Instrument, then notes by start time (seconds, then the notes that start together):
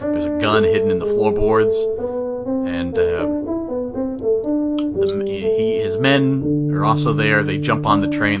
tuba
0.00 D4
0.51 A3
1.00 G#3
1.48 A3
1.97 B3
2.45 C4
2.92 A3
3.19 D4
3.46 E4
3.68 B3
3.94 C4
4.22 A3
4.43 D4
4.94 G3
5.41 A3
6.41 D3
7.87 D4